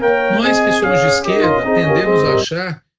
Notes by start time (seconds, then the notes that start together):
0.00 A#3 A#4 C#5 G5
0.41 C4 G#4 D#5 G#5
0.82 C#4 C#5 F5
1.22 G4 A#4 D#5
1.35 D#4
1.41 C#4 F4
1.64 C4 D#4 G#4
1.82 A#3 C#4 G4
2.03 G#3 C4 G#4
2.25 G3 A#4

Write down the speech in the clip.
Nós que somos de esquerda tendemos a achar